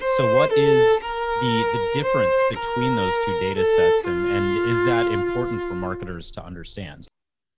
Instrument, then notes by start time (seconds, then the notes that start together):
violin
0.00 C5
0.49 A4
1.01 A#4
2.02 C5
2.54 A#4
3.55 A4
4.04 F4